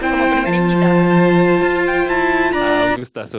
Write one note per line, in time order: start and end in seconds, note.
0.00 0.46 C4
0.00 0.45 E4
0.00 2.53 C5
0.00 0.45 G5
0.45 1.61 F3
0.45 2.96 F4
0.45 1.84 A5
1.61 2.06 F4
1.86 2.08 G5
2.06 2.52 E4
2.06 2.52 A5
2.52 2.96 D4
2.52 2.96 D5
2.52 2.96 A#5